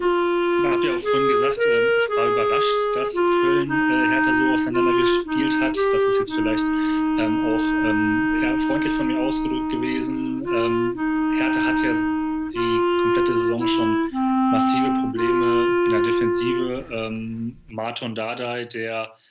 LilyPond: \new Staff \with { instrumentName = "clarinet" } { \time 4/4 \tempo 4 = 115 f'2 gis'4 ais'4 | gis'2 f'4 dis'4~ | dis'4 f'4 dis'4 g'4 | dis'1~ |
dis'1 | f'4 dis'2. | f'2 e'4 c'4~ | c'4 f'2. | }